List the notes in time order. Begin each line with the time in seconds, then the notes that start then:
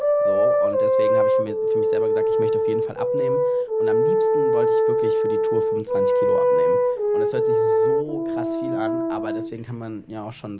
0.00 D5
0.73 C5
1.46 A4
2.96 B4
3.67 A4
5.86 B4
6.96 G#4
7.31 A4
8.07 E4